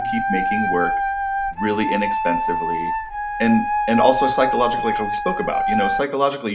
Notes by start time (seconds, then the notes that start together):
0.00 G5
1.55 A5
3.07 G#5
5.50 G5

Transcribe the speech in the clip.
keep making work really inexpensively. And and also psychologically, like we spoke about, you know, psychologically,